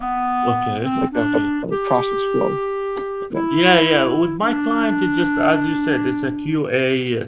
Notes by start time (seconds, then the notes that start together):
0.00 B3
0.82 C4
1.10 D4
1.69 G4
3.31 E4
4.41 D4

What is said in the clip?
Okay. Like a, okay. a process flow. Yeah. yeah, yeah. With my client, it's just as you said, it's a QA